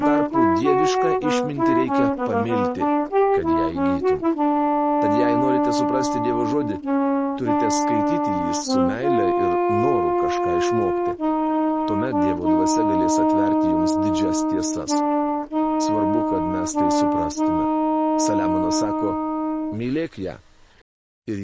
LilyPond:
\new Staff \with { instrumentName = "saxophone" } { \time 4/4 \tempo 4 = 97 d'8 e'8 fis'4 b8 e'8 cis'8 b16 ais16 | b8 d'8 g'8 e'8 cis'8 fis'16 e'16 d'4~ | d'2. cis'4 | d'2 c'8 f'4.~ |
f'2 dis'4. d'8 | dis'1 | d'4 dis'2 d'4 | dis'1 | }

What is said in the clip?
tarpu dievišką išminti reikia pamilti, kad ją įgytum. Tad jei norite suprasti Dievo žodį, turite skaityti jį su meile ir noru kažką išmokti. Tuomet Dievo dvasia galės atverti jums didžias tiesas. Svarbu, kad mes tai suprastume. Saliamonas sako, mylėk ją ir